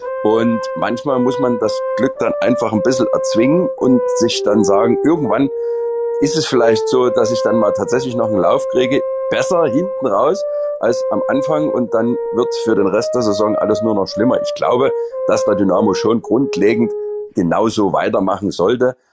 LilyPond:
\new Staff \with { instrumentName = "horn" } { \time 4/4 \tempo 4 = 111 c''2 b'4 c''4 | d''4 c''2 b'4 | g'4. a'8 ais'2 | a'4 c''4. ais'8 c''4~ |
c''2. d''4 | c''2 ais'2 | dis''2 d''4 ais'4 | c''4 ais'4 gis'2 | }